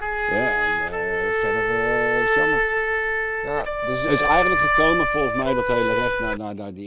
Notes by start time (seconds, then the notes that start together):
0.00 G#4
0.91 A4
3.64 D5
5.45 B4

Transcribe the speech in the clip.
Ja, en eh, verder eh, is het jammer. ja, dus Het is eigenlijk gekomen, volgens mij, dat hele recht naar, naar, naar die